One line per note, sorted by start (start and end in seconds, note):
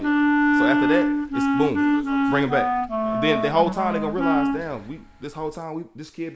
0.00 1.28 D4
1.29 1.71 C#4
1.71 2.02 D4
2.02 2.44 C#4
2.46 2.88 B3
2.88 3.52 A3
3.52 3.63 G#3
3.64 3.72 F#3
3.72 4.15 G#3
4.15 4.58 C#4